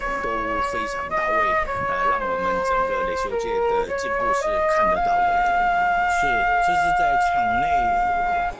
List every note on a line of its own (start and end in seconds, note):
0.00 1.10 C#5
1.10 1.65 D#5
1.66 2.19 C#5
2.19 3.29 C5
3.30 3.85 A#4
3.88 4.41 C#5
4.41 4.95 D#5
4.95 8.53 F5